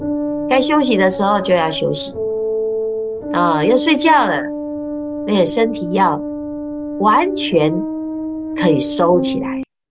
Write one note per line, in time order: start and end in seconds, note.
0.00 1.06 D4
1.06 2.13 C#4
2.14 3.21 A3
3.21 7.50 D4
7.51 8.56 D#4
8.56 9.09 D4
9.11 9.63 C4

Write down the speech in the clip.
该休息的时候就要休息。啊、要睡觉了，那个身体要完全可以收起来，